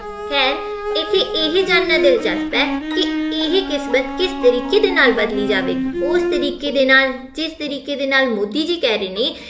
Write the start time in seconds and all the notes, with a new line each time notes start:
0.00 G#4
1.56 F#4
1.85 F4
2.19 D#4
2.51 C#4
2.80 D#4
3.47 C#4
5.01 C4
5.14 A#3
5.30 C4
5.93 F4